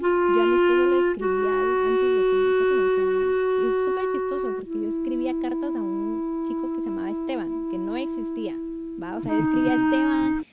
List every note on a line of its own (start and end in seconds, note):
0.00 1.15 F4
1.19 4.63 F#4
4.63 9.24 E4
9.26 10.41 D#4